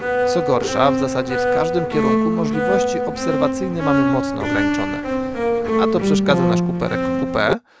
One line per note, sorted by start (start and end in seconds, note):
0.00 0.62 B3
0.66 1.28 C4
1.28 1.91 B3
1.91 2.53 A3
2.53 3.15 B3
3.15 3.77 C4
3.77 4.40 C#4
4.42 5.03 D4
5.03 5.34 C4
5.34 5.65 A#3
5.67 5.98 A3
5.99 6.29 G3
6.29 6.87 F3
6.87 7.49 C4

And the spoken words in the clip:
Co gorsza, w zasadzie w każdym kierunku możliwości obserwacyjne mamy mocno ograniczone. A to przeszkadza nasz kuperek coupé,